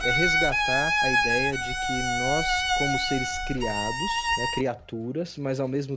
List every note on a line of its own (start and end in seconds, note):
0.00 0.51 F#5
0.51 1.52 G#5
1.52 3.57 F#5
3.60 4.61 A#5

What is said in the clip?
É resgatar a ideia de que nós, como seres criados, né, criaturas, mas ao mesmo